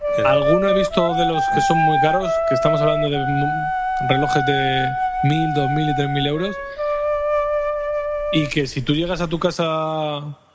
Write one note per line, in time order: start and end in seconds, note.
0.00 0.89 D5
0.89 1.08 E5
1.08 1.31 F#5
1.33 2.20 G5
2.20 3.09 E5
3.11 6.32 F#5
6.32 6.76 C#5
6.76 8.54 D5